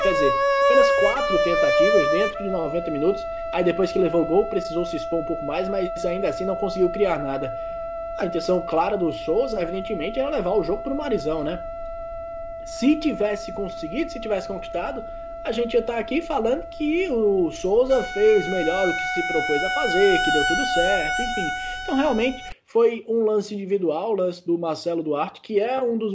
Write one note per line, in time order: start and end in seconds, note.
0.00 1.15 C#5
1.17 2.32 D5
2.34 17.89 E5
17.89 22.51 F#5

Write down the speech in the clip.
Quer dizer, apenas quatro tentativas dentro de 90 minutos. Aí depois que levou o gol, precisou se expor um pouco mais, mas ainda assim não conseguiu criar nada. A intenção clara do Souza, evidentemente, era levar o jogo para o Marizão, né? Se tivesse conseguido, se tivesse conquistado, a gente já está aqui falando que o Souza fez melhor o que se propôs a fazer, que deu tudo certo, enfim. Então, realmente, foi um lance individual, o lance do Marcelo Duarte, que é um dos